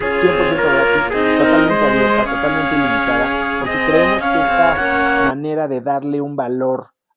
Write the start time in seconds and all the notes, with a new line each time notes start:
0.00 C#4 F4 G#4 C#5
0.29 C4
0.55 A#3 A#4
1.10 C4 D#4 G#4 D#5
1.43 A#4
1.67 G#3 G#4 C5
2.24 C#4 C#5 F5
3.64 C4 D#5
4.19 C#4 C#5 F5
4.47 C4
4.75 A#3 C#4 F#5